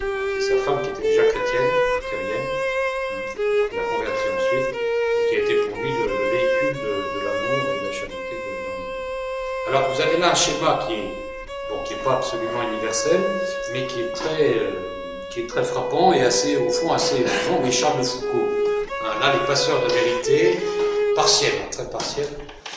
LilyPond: \new Staff \with { instrumentName = "violin" } { \time 4/4 \tempo 4 = 89 g'4. a'8 b'4 c''4~ | c''4 gis'8 ais'8 c''4 ais'4 | gis'8 ais'8 c''4 cis''2 | c''1~ |
c''4 cis''2.~ | cis''2. b'4~ | b'2. gis'4 | cis''4 b'4 a'8 gis'4. | }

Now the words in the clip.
C'est sa femme qui était déjà chrétienne, luthérienne, hein, qui l'a converti ensuite, et qui a été pour lui le, véhicule de, l'amour et de la charité dans l'Église. Alors vous avez là un schéma qui est, bon, qui n'est pas absolument universel, mais qui est très... Euh, qui est très frappant et assez, au fond, assez vivant, Charles de Foucault. Hein, là, les passeurs de vérité, partiels, hein, très partiels.